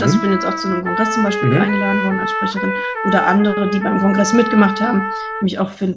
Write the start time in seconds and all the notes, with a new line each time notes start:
0.01 E4
0.84 A4
1.26 G#4
1.67 B4
2.10 A4
2.55 B4
2.95 A4
3.38 G#4
3.80 A4